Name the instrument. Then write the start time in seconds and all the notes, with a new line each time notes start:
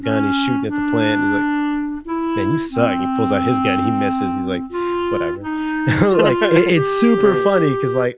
clarinet
0.00 C#4
0.66 D4
2.04 E4
2.68 C4
4.70 F4
5.40 D#4
6.10 F4
6.73 G4